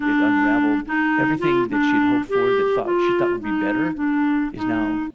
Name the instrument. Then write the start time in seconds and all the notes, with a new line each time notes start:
clarinet
0.00 D4
0.85 D#4
1.38 F4
1.68 D4
2.28 G4
2.83 F4
3.39 D#4
3.94 D4
4.55 D#4